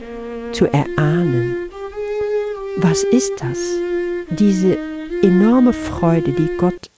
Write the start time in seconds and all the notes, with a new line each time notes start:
0.00 A#3
0.84 F4
1.71 G4
1.92 G#4
2.54 G4
3.41 F4
4.26 D#4
5.09 F4
5.52 D#4
5.94 F4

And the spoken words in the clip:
zu erahnen. Was ist das? Diese enorme Freude, die Gott